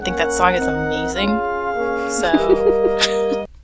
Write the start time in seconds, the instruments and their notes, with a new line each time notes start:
0.00 tuba A#3, trombone C#4, horn A#4, clarinet F#5
0.57 tuba C4, trombone D#4
1.14 tuba C#4, trombone F4, horn G#4, clarinet F5
1.74 tuba A#3, trombone C#4
2.31 tuba G3, trombone A#3, horn A#4, clarinet D#5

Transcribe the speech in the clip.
think that song is amazing. So,